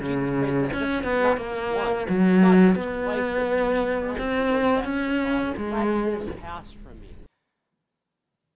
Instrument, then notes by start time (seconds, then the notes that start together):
cello
0.00 C#3
0.73 C#4
1.03 B3
1.37 A#3
2.08 F#3
2.75 B3
4.18 C4
4.84 C#4
5.57 G#3